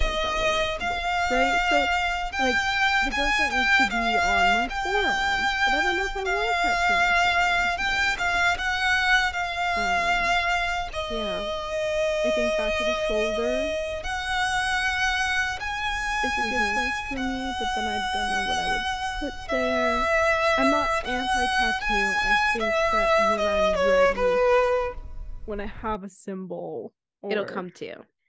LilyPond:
\new Staff \with { instrumentName = "violin" } { \time 4/4 \tempo 4 = 77 dis''4 f''2 g''4 | gis''8 g''8 f''4 g''2 | f''2 g''8 f''8 fis''4 | f''2 dis''2~ |
dis''2 fis''2 | gis''2 fis''2~ | fis''4 e''2 fis''4 | gis''4 e''4 dis''8 cis''8 b'4 | }